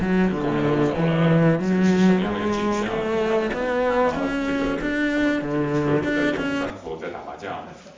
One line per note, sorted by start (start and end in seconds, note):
0.00 0.31 F#3
0.31 0.95 D3
0.96 1.59 E3
1.59 2.22 F#3
2.22 2.86 G#3
2.86 3.50 A3
3.53 4.14 B3
4.14 4.78 C#4
4.81 5.42 D4
5.42 6.03 D3
6.03 6.35 D4
6.36 6.68 C#4